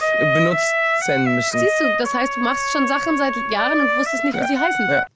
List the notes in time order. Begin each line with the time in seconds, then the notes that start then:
0.00 D#5
0.50 E5
1.01 F#5
1.26 E5
1.52 D#5
2.04 C#5
3.56 D5
4.05 E5
4.32 F#5
4.42 G5
4.55 F#5